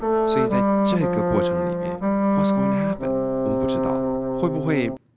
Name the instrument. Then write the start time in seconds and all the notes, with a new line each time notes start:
bassoon
0.00 A3
0.49 G3
0.99 F3
2.00 G3
2.97 C3